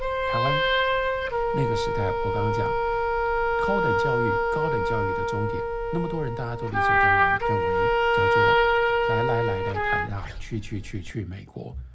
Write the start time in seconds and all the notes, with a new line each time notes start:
0.00 C5
1.31 A#4
6.72 G4
7.40 A#4
9.74 G#4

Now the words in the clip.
台湾那个时代，我刚刚讲高等教育，高等教育的终点。那么多人，大家都理所当然认为叫做来来来来台大去去去去美国，